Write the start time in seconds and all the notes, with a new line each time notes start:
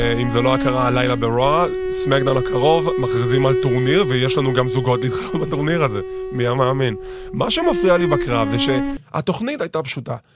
0.00 C#4
1.39 F#4
7.59 F4
8.29 C#4